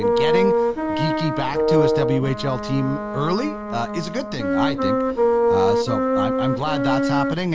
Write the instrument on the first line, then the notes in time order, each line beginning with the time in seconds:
bassoon
0.00 A#3
0.75 D#4
1.52 D#3
2.21 G#3
4.37 C#4
4.77 C4
5.16 A#3
5.84 C4
6.65 C#4